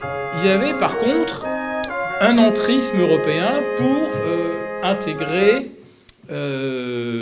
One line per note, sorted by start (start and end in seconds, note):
0.00 0.49 C#3
0.00 0.91 G#4
0.00 1.40 C#5
0.00 0.89 F5
0.49 0.66 C#4
0.66 0.90 C4
0.89 1.42 A#3
0.89 1.38 A#4
0.89 1.36 F#5
1.40 1.87 C4
1.40 1.88 D#4
1.40 1.87 D#5
1.40 1.89 G#5
1.87 2.34 C#4
1.87 2.09 F4
1.87 2.34 C#5
1.87 2.35 F5
2.09 2.33 F#4
2.34 5.13 G#3
2.34 5.60 G#4
2.34 5.15 C5
2.34 5.16 D#5
5.13 5.60 C#4
5.13 5.38 C#5
5.13 5.60 F5
5.39 5.60 C5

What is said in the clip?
il y avait par contre un entrisme européen pour intégrer